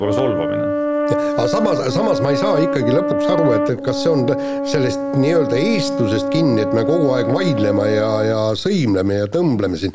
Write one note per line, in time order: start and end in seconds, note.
0.01 1.86 D4
1.86 2.79 C#4
2.79 3.72 D4
3.75 8.44 C#4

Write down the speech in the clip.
poole solvamine. aga samas, samas ma ei saa ikkagi lõpuks aru, et, et kas see on sellest nii-öelda eestlusest kinni, et me kogu aeg vaidleme ja, ja sõimleme ja tõmbleme siin,